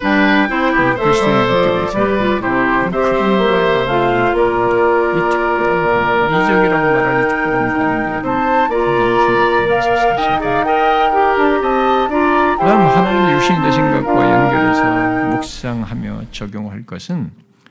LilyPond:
<<
  \new Staff \with { instrumentName = "flute" } { \time 4/4 \tempo 4 = 124 g''2 e''4 d''4~ | d''4 c''4 e''2 | f''4 d''2.~ | d''4 g''2.~ |
g''4 a''4 ais''2 | f''4 g''8 f''8 g''4. a''16 ais''16 | a''4 ais''4 g''4 a''4~ | a''4 f''4 g''2 | }
  \new Staff \with { instrumentName = "oboe" } { \time 4/4 b'4 c''8 g'8 c''2 | b'4 g'4 c''2~ | c''4 ais'2.~ | ais'1~ |
ais'4 c''4 d''2~ | d''4 dis''8 d''8 dis''4 ais'4 | dis''4 d''4 c''2~ | c''4 ais'2. | }
  \new Staff \with { instrumentName = "clarinet" } { \time 4/4 d'4 e'4 a'2 | g'8 f'8 e'4 g'2 | f'1~ | f'4 dis'2.~ |
dis'2 f'2 | ais'4. gis'8 ais'4 g'4~ | g'4 f'4 g'4 f'4 | dis'4 f'4 dis'2 | }
  \new Staff \with { instrumentName = "bassoon" } { \time 4/4 g4 c'8 b8 a8 g8 f4 | g4 c4 c'4 ais4 | a4 ais2. | ais,4 dis2. |
dis'4 c'4 ais2~ | ais4 dis'2~ dis'8 d'8 | c'4 d'4 e'4 f'4 | c'4 d'4 dis'2 | }
>>